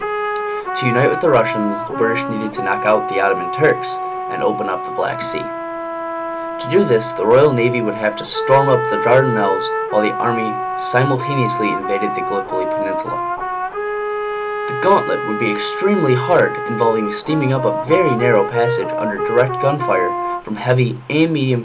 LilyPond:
\new Staff \with { instrumentName = "trombone" } { \time 4/4 \tempo 4 = 94 gis'4 fis'4 e'4 cis'4 | fis'1 | e'1~ | e'4 a'2~ a'8 fis'8~ |
fis'4. f'4 fis'4 dis'8~ | dis'8 f'8 fis'8 gis'2~ gis'8~ | gis'2. cis'8 dis'8 | f'8 gis'8 ais'8 dis'8 gis'8 fis'8 f'4 | }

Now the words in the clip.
To unite with the Russians, the British needed to knock out the Ottoman Turks and open up the Black Sea. To do this, the Royal Navy would have to storm up the Dardanelles while the army simultaneously invaded the Gallipoli Peninsula. The gauntlet would be extremely hard, involving steaming up a very narrow passage under direct gunfire from heavy and medium